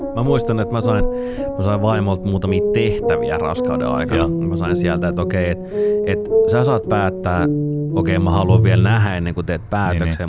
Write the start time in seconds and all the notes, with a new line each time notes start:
0.00 C#4
0.25 A#3
0.81 B3
1.36 C#4
1.90 F#3
2.46 G#3
3.02 A#3
3.55 B3
4.10 E3
4.65 F3
5.20 F#3
5.71 G#3
6.29 A3
6.86 F#3
7.35 D3
7.90 E3
8.47 A2